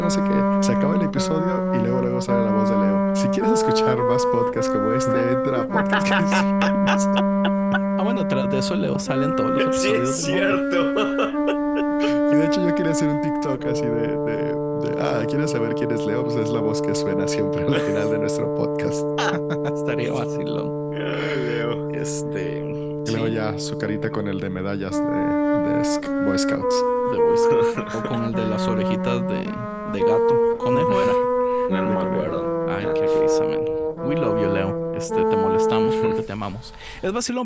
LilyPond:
\new Staff \with { instrumentName = "bassoon" } { \time 4/4 \tempo 4 = 53 g4 fis4 g4 a8 b8 | c'4 g2. | c'4 cis'4 d'2 | d1~ |
d1~ | d2 d'4 cis'8 b8 | ais8 gis8 fis4 gis8 ais8 b4 | fis8 e8 dis4 e4 a4 | }